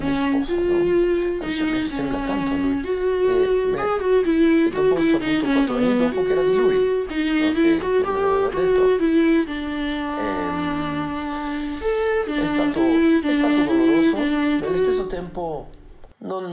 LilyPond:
\new Staff \with { instrumentName = "viola" } { \time 4/4 \tempo 4 = 127 cis'4 f'2 dis'4 | cis'2 fis'2 | gis'8 fis'8 e'4 fis'8 e'8 dis'8 cis'8 | b4 fis'2 dis'4 |
e'8 fis'8 g'4 fis'4 e'4 | d'1~ | d'4 a'4 d'4 e'4 | d'4 e'4 d'4 fis'4 | }